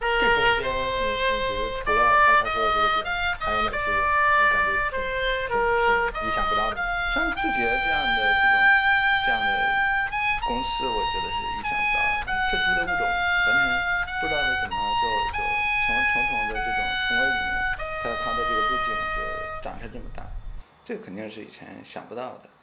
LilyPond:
\new Staff \with { instrumentName = "oboe" } { \time 4/4 \tempo 4 = 98 ais'4 c''2 d''4 | dis''4 f''8 dis''8 d''2 | c''4 ais'4 dis''4 f''4 | g''1~ |
g''8 gis''8 ais''2 gis''4 | fis''4 f''2 fis''4 | ais''4 gis''2 fis''4~ | fis''4 dis''2. | }